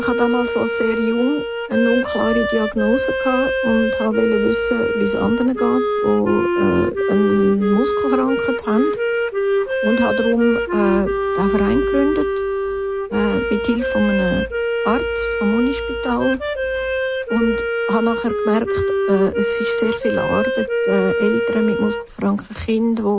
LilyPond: \new Staff \with { instrumentName = "clarinet" } { \time 4/4 \tempo 4 = 87 ais'2~ ais'8 c''8 d''4 | c''2 ais'2 | gis'4 f'4 g'4 gis'4 | ais'8 gis'8 ais'8 g'8 c''4 ais'8 f'8 |
g'2. ais'4 | c''4 ais'2~ ais'8 c''16 d''16 | c''4 ais'4. gis'8 g'4 | ais'4 c''4 ais'2 | }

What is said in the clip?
ich hatte damals als sehr jung eine unklare Diagnose gehabt und wollte wissen, wie es anderen geht, die äh, eine Muskelkrankheit haben und habe darum äh, den Verein gegründet äh, mit Hilfe von einem Arzt vom Unispital und habe nachher gemerkt, äh, es ist sehr viel Arbeit. Äh, Eltern mit muskelkranken Kindern,